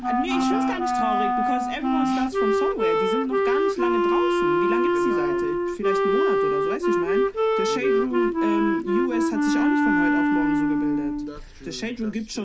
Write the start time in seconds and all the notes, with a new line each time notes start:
0.00 B3
0.25 C4
0.76 B3
1.79 C4
2.31 G4
2.75 A4
3.29 G4
3.75 F4
5.81 G4
6.80 F4
7.05 G4
7.34 A4
7.80 G4
8.10 F4
8.31 E4
8.83 F4
9.08 E4
9.31 D4